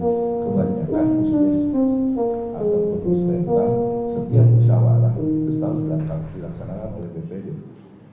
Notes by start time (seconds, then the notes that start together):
0.00 A#3
0.92 D#4
1.31 D4
1.73 C4
2.16 A#3
2.58 G#3
3.05 F3
3.46 A#3
4.30 A#2
5.17 D#3